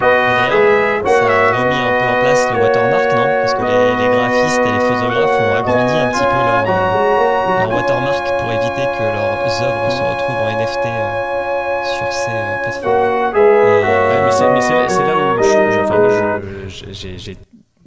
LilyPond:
<<
  \new Staff \with { instrumentName = "trumpet" } { \time 4/4 \tempo 4 = 117 dis''4 e''4 fis''8 e''8 dis''4~ | dis''4 cis''2 dis''4~ | dis''2 fis''4 gis''4~ | gis''4 ais''2 gis''4~ |
gis''1~ | gis''1~ | gis''4 fis''4 e''2 | dis''4 cis''4 dis''4 b'4 | }
  \new Staff \with { instrumentName = "horn" } { \time 4/4 b'2 cis''4 b'4~ | b'4 cis''2 b'4~ | b'2 cis''4 dis''4 | cis''1~ |
cis''1~ | cis''1~ | cis''2 b'4 cis''4~ | cis''8 b'8 ais'2 gis'4 | }
  \new Staff \with { instrumentName = "trombone" } { \time 4/4 fis'4 gis'4 fis'2~ | fis'1~ | fis'1 | f'4 fis'2 f'4~ |
f'1~ | f'1~ | f'4 fis'4 gis'4 fis'4~ | fis'2 dis'2 | }
  \new Staff \with { instrumentName = "tuba" } { \time 4/4 b4 gis4 ais4 b4~ | b4 ais2 b4~ | b2 ais4 b4 | cis'4 fis8 gis8 ais8 fis8 cis'4~ |
cis'1~ | cis'1~ | cis'4 ais4 gis4 ais4 | b4 fis4 g4 gis4 | }
>>